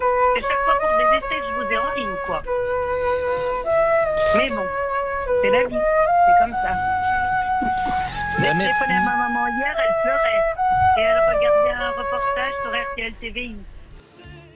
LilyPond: \new Staff \with { instrumentName = "flute" } { \time 4/4 \tempo 4 = 148 b'4 cis''4 dis''4 cis''4~ | cis''2 b'2~ | b'4 e''4 dis''4 cis''4~ | cis''4 b'4 dis''4 f''4 |
fis''1 | gis''1 | e''2 fis''4 e''4 | d''4 cis''2. | }